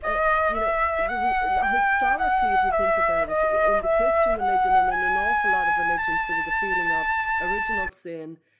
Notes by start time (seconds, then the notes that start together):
0.02 D#5
0.54 E5
1.08 F#5
1.62 G5
2.17 F#5
2.71 E5
3.27 D#5
3.82 E5
4.38 F#5
4.90 G#5
5.97 A5